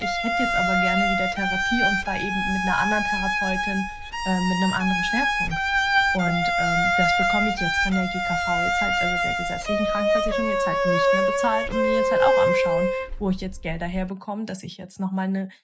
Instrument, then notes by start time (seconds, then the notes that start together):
violin
0.00 F5
1.35 G5
2.05 G#5
4.12 A#5
4.79 G#5
5.50 G5
6.18 F5
7.56 G5
7.91 F5
9.65 D#5
10.31 C#5
11.71 C5